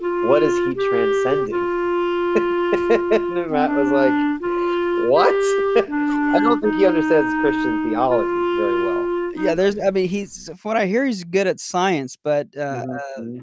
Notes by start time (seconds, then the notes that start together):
0.00 F4
0.74 G4
1.49 F4
3.49 C4
3.66 D4
4.39 F4
5.12 G4
5.87 D4
6.60 D#4
8.07 F4
9.33 D#4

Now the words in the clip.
What is he transcending?" and Matt was like, "What?" I don't think he understands Christian theology very well. Yeah, there's. I mean, he's from what I hear, he's good at science, but uh, uh, mhm.